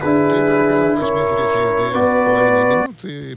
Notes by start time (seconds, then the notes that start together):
0.00 D4 E4 G#4 B4
0.98 C#4 A#4 C#5
1.90 B3 F#4 B4 D5